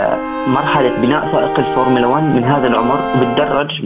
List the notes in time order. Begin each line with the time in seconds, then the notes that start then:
0.00 C4 D#4 C5 G#5
0.62 D4 F4
1.19 D#4 G4 A#4 G5
1.82 D#4
2.40 A3 C4 C5 F5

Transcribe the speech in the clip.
مرحلة بناء سائق الفورمولا 1 من هذا العمر وبتدرج